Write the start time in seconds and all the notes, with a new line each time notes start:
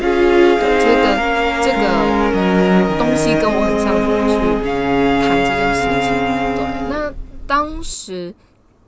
0.00 C#4 F4 G#4 F5
0.58 C4 D#4
1.16 A#3 C#4 A#4
1.75 G#3
2.33 F#3 D#5
2.88 D#3
3.44 G#3 C4 G#4
4.61 C#3 C#4 F5
5.78 C4